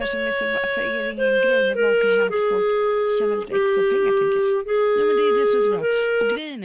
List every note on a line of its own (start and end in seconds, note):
0.00 1.15 C#5
1.17 1.75 C5
1.75 2.29 A#4
2.29 3.46 G#4
3.50 4.65 G4
4.65 5.80 G#4
5.80 6.38 A#4